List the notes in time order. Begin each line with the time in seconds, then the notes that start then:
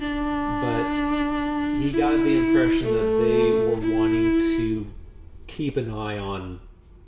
0.00 D4
1.93 E4
2.84 A3
3.83 E4